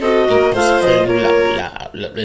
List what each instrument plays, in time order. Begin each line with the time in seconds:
0.00 bassoon C4, viola F#4, violin A4, clarinet D#5
0.28 bassoon A#3, violin A#4
0.52 bassoon A3, viola F4, violin C5, clarinet F5
0.81 bassoon F3, clarinet D#5
1.06 bassoon A#3, violin A#4, clarinet C#5